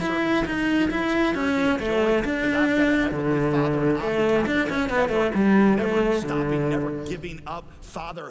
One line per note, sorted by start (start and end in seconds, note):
0.00 0.44 E4
0.45 0.90 D#4
0.91 1.34 E4
1.34 1.79 C#4
1.79 2.24 A3
2.24 3.11 D4
3.11 4.00 D3
4.01 4.45 A3
4.46 4.68 D4
4.69 4.89 C#4
4.89 5.09 B3
5.09 5.31 A3
5.34 5.78 G3
5.78 6.22 A3
6.22 7.11 D3